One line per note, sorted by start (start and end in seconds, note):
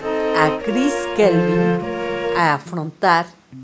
0.00 0.60 C4
0.00 0.62 D#4
0.00 0.59 A4
0.00 0.60 D#5
0.59 1.21 A#3
0.59 2.40 F4
0.59 1.19 A#4
0.59 1.19 C#5
1.19 1.80 F3
1.19 1.81 A4
1.19 1.79 C5
1.80 2.40 A#3
1.80 2.40 A#4
1.80 2.40 C#5